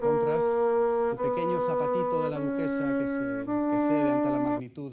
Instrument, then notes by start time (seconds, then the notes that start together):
bassoon
0.00 A#3
1.16 B3
2.32 C#4
3.46 D4